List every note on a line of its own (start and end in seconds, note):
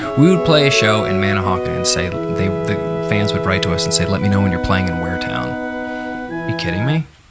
0.00 0.35 C#4
0.00 0.71 G#4
0.00 1.39 C#5
0.00 1.40 E5
0.35 0.69 B3
0.69 1.04 A3
0.69 2.10 F#4
1.07 1.42 F#3
1.39 2.11 B3
1.39 6.97 B4
1.39 2.10 D#5
2.10 4.21 E3
2.10 4.19 G#4
2.10 4.19 E5
4.20 6.28 B3
4.20 6.29 D#4
4.20 6.29 F#5
6.28 6.97 E3
6.28 6.62 E4
6.28 6.97 G#5
6.62 6.97 D#4